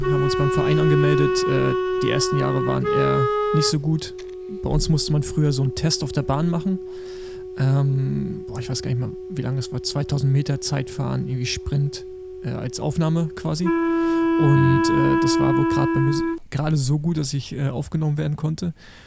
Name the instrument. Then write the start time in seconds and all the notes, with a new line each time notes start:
clarinet
0.01 F#4
2.81 G#4
3.73 F#4
13.62 E4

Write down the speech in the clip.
haben uns beim Verein angemeldet. Äh, die ersten Jahre waren eher nicht so gut. Bei uns musste man früher so einen Test auf der Bahn machen. Ähm, boah, ich weiß gar nicht mal, wie lange es war. 2000 Meter Zeitfahren, irgendwie Sprint äh, als Aufnahme quasi. Und mhm. äh, das war wohl gerade bei mir gerade so gut, dass ich äh, aufgenommen werden konnte.